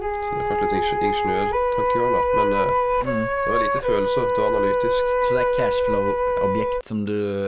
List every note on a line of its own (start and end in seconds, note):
0.00 1.52 G#4
1.52 3.03 B4
3.05 3.81 C#5
3.82 6.81 B4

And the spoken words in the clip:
Så det er kanskje litt ingeniør- ingeniørtankegang, da. Men eh, Mm. det var lite følelser. Det var analytisk. Så det er cashflow-objekt som du